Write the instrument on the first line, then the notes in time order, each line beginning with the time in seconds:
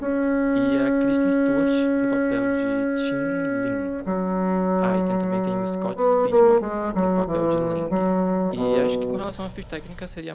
bassoon
0.00 C#4
4.05 F#3
5.95 B3
6.30 A#3
6.60 G#3
6.94 F#3
7.26 E3
7.89 F#3
8.55 B2